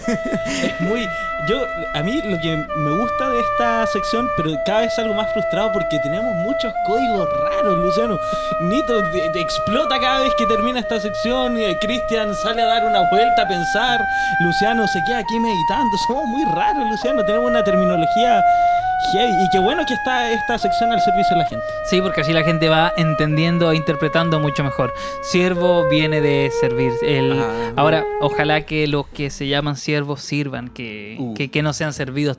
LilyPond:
\new Staff \with { instrumentName = "flute" } { \time 4/4 \tempo 4 = 67 e''2. d''4~ | d''4 e''2~ e''8 f''8 | d''4 dis''2 d''4 | dis''2 f''4 g''4~ |
g''4 ais''4 gis''4 dis''4 | f''4 fis''4 gis''4 f''4 | dis''2 cis''2~ | cis''8 c''8 ais'2 gis'4 | }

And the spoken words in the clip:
Es muy. Yo, a mí lo que me gusta de esta sección, pero cada vez algo más frustrado porque tenemos muchos códigos raros, Luciano. Nito de- de- explota cada vez que termina esta sección. y, eh, Cristian sale a dar una vuelta a pensar. Luciano se queda aquí meditando. Somos muy raros, Luciano. Tenemos una terminología heavy. Y qué bueno que está esta sección al servicio de la gente. Sí, porque así la gente va entendiendo e interpretando mucho mejor. Siervo viene de servir. El, Ah. Ahora, ojalá que los que se llaman siervos sirvan, que, que, que no sean servidos